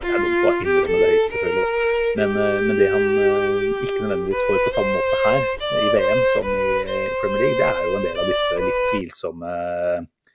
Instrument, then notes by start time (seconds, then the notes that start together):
violin
0.02 F4
0.64 G4
0.86 A4
1.30 A#4
2.15 G4
4.30 B4
4.71 C5
5.59 D5
5.98 C5
6.42 B4
6.86 C5
8.15 D5
8.57 B4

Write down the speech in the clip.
Det er dumt å innrømme det høyt, selvfølgelig. da. Men, uh, men det han ikke nødvendigvis får på samme måte her i VM som i, i Premier League, det er jo en del av disse litt tvilsomme